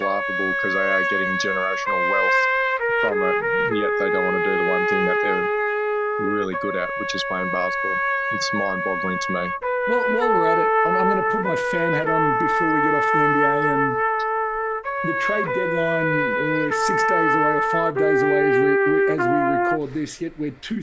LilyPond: \new Staff \with { instrumentName = "trumpet" } { \time 4/4 \tempo 4 = 97 cis''2. c''4~ | c''8 ais'8 gis'8 ais'8 gis'2~ | gis'2~ gis'8 cis''4.~ | cis''2.~ cis''8 b'8~ |
b'8 a'2 b'4 a'8~ | a'1 | cis''4 b'2 a'4~ | a'4 g'2 f'4 | }